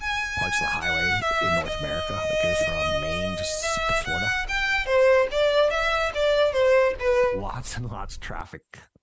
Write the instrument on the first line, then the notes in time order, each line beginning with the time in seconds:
violin
0.00 G#5
0.81 F#5
1.21 E5
1.65 D#5
3.62 E5
4.05 F#5
4.48 G5
4.86 C5
5.31 D5
5.70 E5
6.14 D5
6.52 C5
6.99 B4